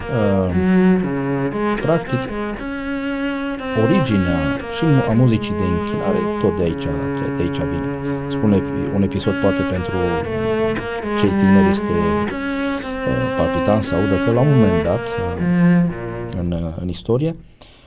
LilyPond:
\new Staff \with { instrumentName = "cello" } { \time 4/4 \tempo 4 = 117 ais4 fis4 cis4 gis8 ais8 | c'8 gis8 cis'2 c'4 | cis'4 ais4 gis2~ | gis4 cis2.~ |
cis2 cis'4 ais4 | a4 ais8 gis8 g4 gis4 | cis'4 c'2 cis'4 | a4 ais4 f4 ais,4 | }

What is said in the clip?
Uh, practic, originea și a muzicii de închinare tot de aici, de aici vine. Spune un episod poate pentru cei tineri este uh, palpitant să audă că la un moment dat uh, în, uh, în istorie